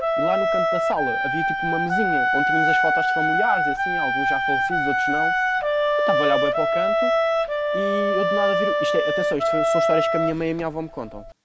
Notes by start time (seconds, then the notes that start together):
0.00 E5
0.95 G5
1.88 F#5
3.76 G5
4.69 F#5
5.62 D5
6.53 E5
7.47 D5
9.38 E5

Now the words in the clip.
E lá no canto da sala havia tipo uma mesinha onde tínhamos as fotos de familiares e assim, alguns já falecidos, outros não. Eu estava a olhar bem para o canto e eu de nada vir. Isto é, atenção, isto são histórias que a minha mãe e a minha avó me contam.